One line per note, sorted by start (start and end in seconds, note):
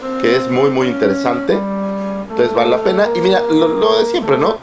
0.00 0.76 C4
0.78 1.49 C#4
1.49 2.25 G3
2.29 3.03 A3
3.03 4.17 A#3
4.21 4.56 A3